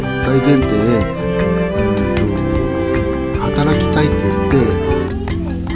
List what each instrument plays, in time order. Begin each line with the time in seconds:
0.00 cello B3, viola G4, violin D5 G5
0.29 violin F5
0.59 cello C4, violin E5
0.86 viola A4, violin C5
1.02 viola A#4
1.14 cello F3, viola A4, violin D5
1.69 cello G3, viola G4, violin B4
2.02 viola F4
2.26 cello C3, viola E4, violin G4 C5
3.40 cello F#3, viola D4, violin A4 D5
3.98 cello G3, violin B4
4.27 violin G4
4.54 cello D3, violin A4
4.83 viola C4, violin F#4